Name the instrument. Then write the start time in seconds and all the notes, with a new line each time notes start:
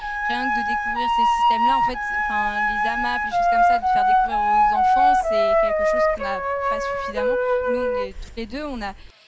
flute
0.00 G#5
0.95 A#5
1.93 G#5
3.31 F5
3.80 F#5
4.28 G#5
4.75 F#5
5.23 E5
5.68 D#5
6.18 C#5
7.15 B4